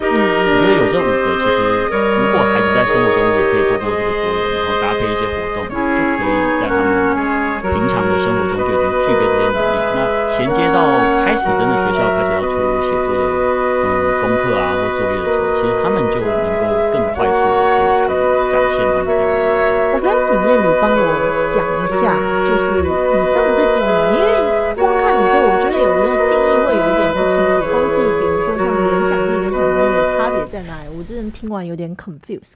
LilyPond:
<<
  \new Staff \with { instrumentName = "flute" } { \time 4/4 \tempo 4 = 63 dis''1~ | dis''2 cis''2~ | cis''4 dis''4 e''4 fis''4~ | fis''8 e''8 dis''2.~ |
dis''4 e''4 fis''4 dis''4 | e''4 dis''4 cis''2 | dis''4 e''4 fis''4 dis''4 | e''8 dis''8 cis''2 dis''4 | }
  \new Staff \with { instrumentName = "oboe" } { \time 4/4 ais'4 c''4 cis''2 | c''2 gis'4 fis'8 gis'8 | ais'4 b'2 cis''4 | ais'4 b'2.~ |
b'2 cis''4 b'4 | cis''4 b'2 ais'4 | b'2 cis''4 b'4~ | b'2 ais'4 b'4 | }
  \new Staff \with { instrumentName = "clarinet" } { \time 4/4 g'4. gis'8 ais'4 gis'8 g'8 | gis'2 e'8 dis'8 cis'4 | fis'2 gis'4 cis'4 | fis'1~ |
fis'4 gis'4 fis'2~ | fis'2 gis'4 fis'4~ | fis'4 gis'4 fis'2 | e'8 fis'8 gis'4 fis'2 | }
  \new Staff \with { instrumentName = "bassoon" } { \time 4/4 dis'8 d'8 c'4 g4 dis4 | gis2 cis'8 b8 ais8 gis8 | fis4 b8 ais8 gis4 ais4 | fis4 b2. |
ais4 gis4 ais4 b4 | ais4 b4 e4 fis4 | b8 ais8 gis4 ais4 b8 ais8 | gis8 fis8 e4 fis4 b,4 | }
>>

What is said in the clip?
嗯嗯，我觉得有这五个，其实如果孩子在生活中也可以透过这个桌游，然后搭配一些活动，就可以在他们。平常的生活中就已经具备这些能力，那衔接到开始真的学校开始要出写作的呃功课啊或作业的时候，其实他们就能够更快速的可以去展现他们这样的能力。我可以请燕女帮我讲一下，就是以上这几种能力，因为光看你这，我觉得有时候定义会有一点不清楚。光是比如说像联想力跟想象力的差别在哪里，我真的听完有点 confused。